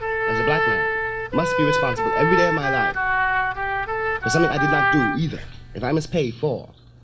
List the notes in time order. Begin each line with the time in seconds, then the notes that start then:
0.00 A4
1.32 B4
1.96 A4
2.61 G4
2.94 F#4
3.55 G4
3.87 A4
4.21 F#4
4.55 G4